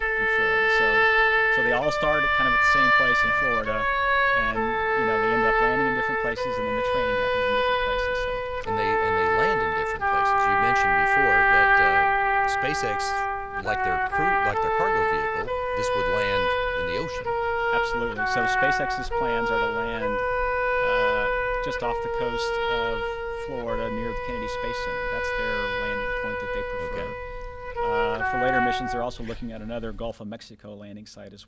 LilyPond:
\new Staff \with { instrumentName = "oboe" } { \time 4/4 \tempo 4 = 66 a'2 d''2 | cis''4 a'2 b'4~ | b'4. a'4. g'4~ | g'2. fis'8 g'8 |
a'4 b'2 ais'4 | fis'4 ais'4 b'2 | ais'2 b'2~ | b'2~ b'8 ais'8 fis'4 | }